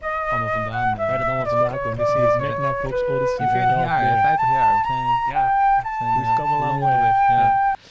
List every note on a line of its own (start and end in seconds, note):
0.01 0.71 D#5
0.71 0.95 F#5
0.97 1.45 E5
1.45 1.69 D5
1.71 1.96 C#5
1.97 2.39 D5
2.39 2.87 C#5
2.90 3.38 B4
3.38 3.86 F#5
3.89 4.37 G5
4.37 4.83 A5
4.83 5.32 A#5
5.34 5.82 G5
5.83 6.80 A5
6.80 7.75 G5